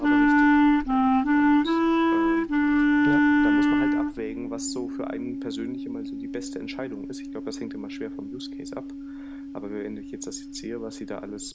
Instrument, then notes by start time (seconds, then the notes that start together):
clarinet
0.00 D4
0.84 C4
1.24 D4
1.64 E4
2.48 D4
4.10 C#4